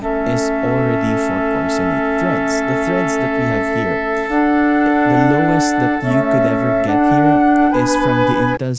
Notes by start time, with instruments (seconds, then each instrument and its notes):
0.00 bassoon A3, clarinet C#4, oboe A4, flute E5
4.28 bassoon D4, clarinet D4, flute F#5
6.01 clarinet A3, bassoon C#4, flute E5
6.86 bassoon D4, clarinet D4, flute F#5
7.71 bassoon B3, oboe B4, flute G#5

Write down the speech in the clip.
is already four cores and eight threads. The threads that we have here, the lowest that you could ever get here is from the Intel